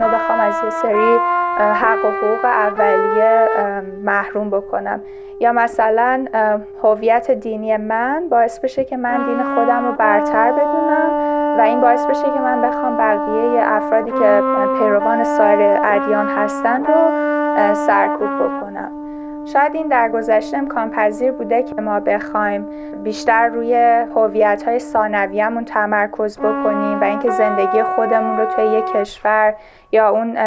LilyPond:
\new Staff \with { instrumentName = "trombone" } { \time 4/4 \tempo 4 = 66 e'4 f'4 g'4 a'4 | g'1~ | g'2 cis'4 d'4~ | d'2.~ d'8 c'8~ |
c'8 d'4 cis'4 d'4. | cis'8 d'2.~ d'8~ | d'1~ | d'4 cis'4 fis'2 | }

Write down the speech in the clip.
رو بخوام از یه سری حق و حقوق اولیه محروم بکنم. یا مثلا هویت دینی من باعث بشه که من دین خودم رو برتر بدونم و این باعث بشه که من بخوام بقیه افرادی که پیروان سایر ادیان هستن رو سرکوب بکنم. شاید این در گذشته امکان پذیر بوده که ما بخوایم بیشتر روی هویت های ثانویه‌مون تمرکز بکنیم و اینکه زندگی خودمون رو توی یک کشور یا اون